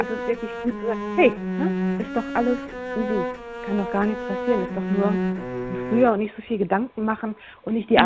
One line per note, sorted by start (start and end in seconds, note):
0.00 0.34 B3
0.34 0.67 A#3
0.69 1.36 G#3
1.36 2.00 F#3
2.00 2.68 C#4
2.71 3.35 B3
3.35 4.02 A#3
4.04 4.69 B3
4.69 5.36 F#3
5.38 6.05 B2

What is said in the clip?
ist es wirklich gut zu sagen, hey, ne, ist doch alles easy, kann doch gar nichts passieren, ist doch nur und früher und nicht so viel Gedanken machen und nicht die mhm.